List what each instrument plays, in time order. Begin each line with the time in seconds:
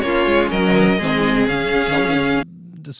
0.00 cello A#3, viola C#4, violin F4 C#5
0.26 cello G#3
0.50 cello F#3, violin A#4 D#5
0.98 cello G#3, viola C4, violin G#4
1.46 cello C#4, viola C#4, violin F5